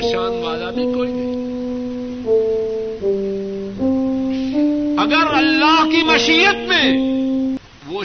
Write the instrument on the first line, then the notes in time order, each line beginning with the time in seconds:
tuba
0.00 A#3
0.74 B3
2.24 A3
3.00 G3
3.79 C4
4.52 D4
5.31 D#4
6.05 A#3
6.81 C4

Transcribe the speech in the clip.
شان والا بھی کوئی نہیں۔ اگر اللہ کی مشیت میں وہ